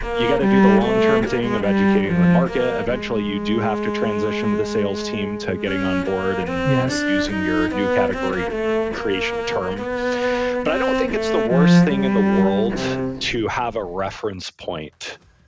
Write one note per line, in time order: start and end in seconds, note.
0.02 0.41 A#3
0.41 0.82 G3
0.82 1.23 A3
1.25 1.43 A#3
1.43 1.63 G#3
1.63 2.05 G3
2.09 2.47 F3
2.47 2.88 A#3
2.89 5.66 G#3
5.66 6.06 C#4
6.06 6.47 A#3
6.47 6.88 C4
6.88 7.29 D4
7.29 7.71 D#4
7.71 8.12 B3
8.13 8.33 C4
8.33 8.50 A#3
8.50 8.91 A3
8.96 9.77 A#3
9.77 10.66 B3
10.66 11.07 C4
11.11 11.50 A3
11.50 11.88 F3
11.88 12.70 G3
12.75 13.16 C3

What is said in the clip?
you got to do the long term thing of educating the market. Eventually, you do have to transition the sales team to getting on board and yes. you know, using your new category creation term. But I don't think it's the worst thing in the world to have a reference point